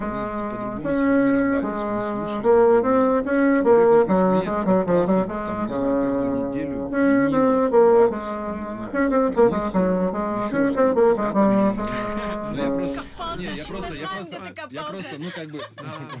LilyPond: \new Staff \with { instrumentName = "bassoon" } { \time 4/4 \tempo 4 = 148 gis2 cis'2 | gis2 ais4 c'4 | cis'4 ais4 fis4 gis8 fis8 | f8 fis8 gis4 cis2~ |
cis4 cis'4 c'4 ais4 | gis2 cis'8 c'8 ais8 gis8 | fis4 gis4 cis'8 c'8 ais8 gis8 | g4 gis2 cis4 | }